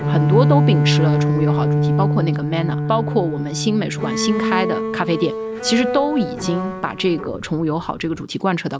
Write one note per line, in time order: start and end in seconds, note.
0.00 4.00 D3
4.01 5.59 A3
5.59 6.39 B3
6.40 7.20 F#3